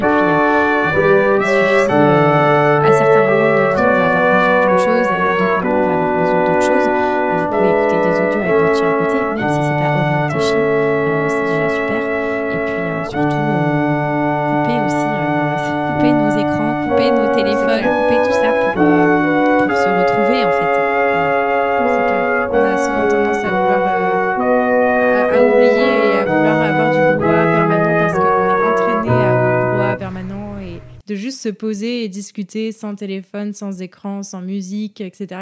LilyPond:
<<
  \new Staff \with { instrumentName = "trumpet" } { \time 4/4 \tempo 4 = 64 d''4. e''8 fis''4 e''4 | d''4 cis''4 b'2 | e''2 fis''4 e''4~ | e''2 fis''2~ |
fis''2. gis''4 | fis''4 f''2. | fis''2 dis''4 e''4 | fis''4 e''8 dis''8 cis''4 b'4 | }
  \new Staff \with { instrumentName = "horn" } { \time 4/4 a'4 b'8 cis''8 d''4 cis''4~ | cis''8 b'4 ais'8 fis'2 | b'4 a'2.~ | a'1~ |
a'2 cis''4 b'4 | a'8 b'8 cis''2.~ | cis''4 b'8 ais'8 b'2~ | b'2 ais'4 fis'4 | }
  \new Staff \with { instrumentName = "trombone" } { \time 4/4 fis'4 g'4 a'4. g'8 | fis'4.~ fis'16 e'16 d'2~ | d'4 cis'4 d'4 cis'4~ | cis'2 d'2~ |
d'2 cis'4 d'8 e'8 | fis'4 gis'2. | cis'4 fis'2 b8 cis'8 | dis'8 b8 gis'4 fis'8 e'8 dis'4 | }
  \new Staff \with { instrumentName = "tuba" } { \time 4/4 d'4 g4 d4 a4 | b4 fis4 b2 | gis4 a4 d4 a4~ | a2 d2~ |
d4 d'4 ais4 b8 cis'8 | d'4 cis'2~ cis'16 b8. | ais8 gis8 fis4 b4 gis4 | dis4 e4 fis4 b,4 | }
>>